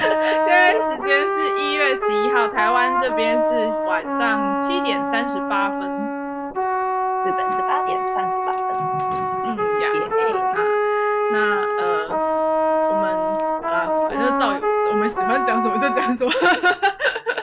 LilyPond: \new Staff \with { instrumentName = "trombone" } { \time 4/4 \tempo 4 = 119 dis'2 g'2 | gis'4 f'4 dis'2 | cis'1~ | cis'4 fis'2.~ |
fis'2. gis'4 | a'8 fis'8 gis'2. | dis'2. e'8 dis'8 | cis'4 gis'4 fis'2 | }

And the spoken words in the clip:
现在时间是一月十一号，台湾这边是晚上七点三十八分，日本是八点三十八分。嗯呀，yes, 那 那呃，我们好啦，反正就照我们喜欢讲什么就讲什么。